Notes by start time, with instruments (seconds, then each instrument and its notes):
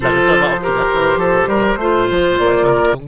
0.00 bassoon F3, clarinet F4, oboe A4, flute C5
0.61 clarinet G4, oboe A#4
0.93 bassoon E3
1.16 bassoon F3, oboe A4
1.46 bassoon G3, oboe A#4
1.76 bassoon A3, clarinet F4, oboe C5
2.10 bassoon F3
2.38 bassoon A#3, flute D5
2.66 oboe A#4